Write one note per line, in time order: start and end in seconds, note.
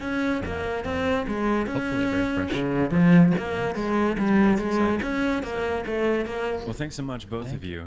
0.00 0.42 C#4
0.45 0.84 A#3
0.84 1.26 C4
1.27 1.66 G#3
1.66 2.49 C#4
2.53 2.90 C#3
2.90 3.32 F3
3.38 3.75 A#3
3.75 4.16 G#3
4.18 4.58 G3
4.58 4.99 G#3
5.02 5.42 C#4
5.42 5.84 A#3
5.86 6.25 A3
6.25 6.66 A#3